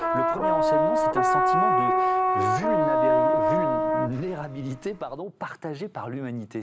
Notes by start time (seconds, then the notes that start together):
0.00 E4
0.40 D#4
1.15 F#4
2.61 D#4